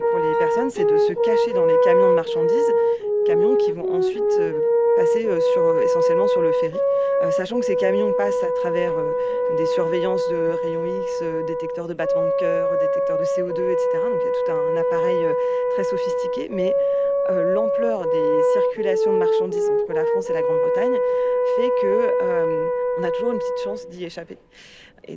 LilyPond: \new Staff \with { instrumentName = "horn" } { \time 4/4 \tempo 4 = 80 ais'4 gis'8 ais'8 b'4 ais'4 | gis'4 fis'8 gis'8 ais'4 b'4~ | b'4 cis''4 b'2~ | b'1 |
cis''2 b'2~ | b'2 cis''2 | b'4 a'4 gis'8 ais'8 b'4~ | b'1 | }